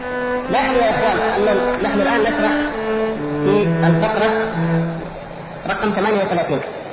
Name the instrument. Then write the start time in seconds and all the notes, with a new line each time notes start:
cello
0.00 B3
0.44 C4
0.91 B3
1.14 A3
1.34 B3
1.80 C#4
2.26 D4
2.70 A3
3.17 D3
3.61 E3
4.06 A3
4.53 E3